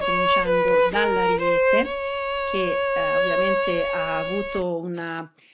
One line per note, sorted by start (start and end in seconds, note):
0.00 0.45 C#5
0.45 0.91 B4
0.93 1.38 A#4
1.38 1.84 C5
1.84 4.61 C#5